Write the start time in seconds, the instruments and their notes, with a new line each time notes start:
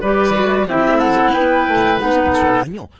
0.00 bassoon G3, clarinet G4, oboe B4, flute D5
0.34 clarinet F#4
0.67 bassoon C4, clarinet E4, oboe G4, flute E5
0.98 oboe A4, flute F#5
1.32 bassoon B3, oboe B4, flute G5
1.67 bassoon A3
1.98 bassoon B3, clarinet D#4, flute F#5
2.32 oboe A4